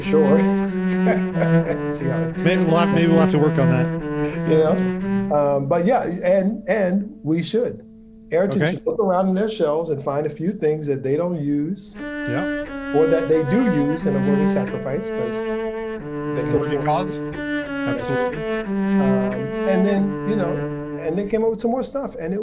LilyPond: \new Staff \with { instrumentName = "cello" } { \time 4/4 \tempo 4 = 90 g4 fis4 e8 d8 e8 fis8 | g8 fis8 e4 d8 e8 fis8 g8 | a1~ | a1~ |
a2 d'4 cis'4 | b4 g4 a2 | d2 d'8 cis'8 b8 a8 | g4 a4 d2 | }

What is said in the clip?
sure. See how I, Maybe we'll have maybe we'll have to work on that. you We'll have to know. that. Um, but yeah, and and we should. Ayrton Okay. should look around in their shelves and find a few things that they don't use Yeah. or that they do use and are willing to sacrifice because they can Worthy cause. right. Absolutely. um, and then you know and they came up with some more stuff and it